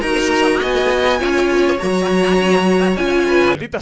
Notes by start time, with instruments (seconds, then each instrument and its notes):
0.00 cello D#4, viola F#4, violin A#4 A#5
0.60 cello B3, violin D#5 G#5
1.19 cello C#4, viola F4, violin C#5
1.78 cello F#3, viola F#4, violin A#5
2.96 cello C#4, viola F4, violin G#5
3.27 violin B4